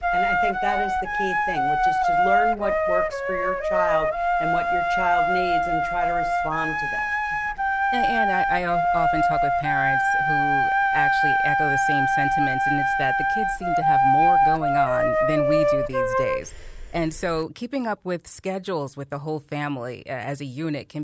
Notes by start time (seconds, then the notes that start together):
0.01 F5
0.52 F#5
1.04 G#5
1.54 F#5
2.03 F5
2.58 D#5
3.10 C#5
3.61 D#5
4.11 F5
6.51 G#5
7.57 G5
8.61 F5
9.62 G5
13.60 F5
13.80 G5
14.60 F5
14.86 D#5
15.37 D5
15.92 C5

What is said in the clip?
And I think that is the key thing, which is to learn what works for your child and what your child needs and try to respond to that. And I, I, often talk with parents who actually echo the same sentiments, and it's that the kids seem to have more going on than we do these days. And so keeping up with schedules with the whole family uh, as a unit can